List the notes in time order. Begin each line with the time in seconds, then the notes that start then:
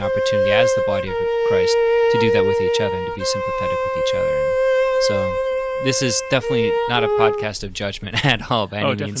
0.00 C5
1.06 A#4
3.18 C5
6.40 A#4
6.93 G#4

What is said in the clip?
opportunity as the body of Christ to do that with each other and to be sympathetic with each other. And so this is definitely not a podcast of judgment at all by any Oh, means.